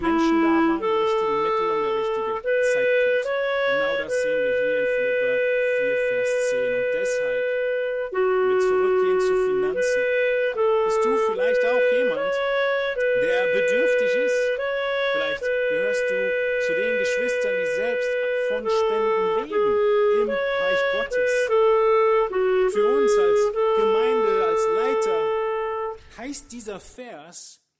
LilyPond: \new Staff \with { instrumentName = "clarinet" } { \time 4/4 \tempo 4 = 74 e'4 a'2 b'4 | cis''4 b'2.~ | b'2 fis'2 | b'4 a'4 b'4 cis''4 |
b'2 cis''4 b'4~ | b'2. a'4 | gis'4 cis''4 b'8 a'4 fis'8 | gis'4 a'2. | }